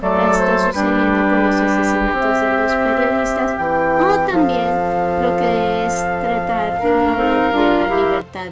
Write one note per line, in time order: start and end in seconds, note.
0.00 0.72 F#3
0.00 0.71 A3
0.00 0.73 A4
0.00 0.37 D5
0.38 0.72 C5
0.72 2.12 G3
0.72 2.17 D4
0.72 4.30 G4
0.72 2.14 B4
2.12 3.55 C4
2.12 6.81 C4
2.19 3.57 E5
3.57 4.29 E3
3.57 4.29 G5
4.30 6.81 F3
4.30 6.79 A4
4.30 8.21 F5
6.79 7.16 A#3
6.79 7.16 D4
6.79 8.21 A#4
7.16 7.51 C4
7.16 7.52 D#4
7.51 7.87 D4
7.51 7.88 F4
7.88 8.21 E4
7.88 8.21 G4